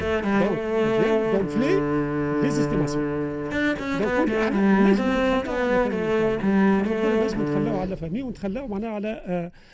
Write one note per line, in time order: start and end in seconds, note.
0.00 0.23 A3
0.23 0.45 G3
0.45 1.40 A3
1.40 3.51 D3
3.51 3.75 D4
3.79 4.02 C#4
4.03 4.27 B3
4.28 4.52 A3
4.52 4.97 G3
4.97 5.45 C4
5.45 5.91 B3
5.91 6.38 A3
6.42 6.84 G3
6.84 7.32 A3
7.35 7.82 D3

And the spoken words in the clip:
donc il vient gonfler les estimations donc هوني أحنا نجموا نتخلاو على FMI فعلا. أنا نقول نجم نتخلاو على FMI ونتخلاو معناها على